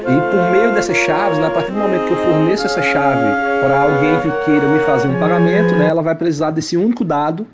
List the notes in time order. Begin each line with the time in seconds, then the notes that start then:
0.00 A3 F4 C5 F5
0.85 A#3 A#4 C#5
1.68 C4 D#4 G#4 D#5
2.54 C#4 F5
3.37 G#4 C#5
3.81 B3
4.24 A#3 A#4 F#5
5.08 F3 G#4 G#5
5.50 B4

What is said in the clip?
E por meio dessas chaves, né, a partir do momento que eu forneço essa chave para alguém que queira me fazer um pagamento, né, ela vai precisar desse único dado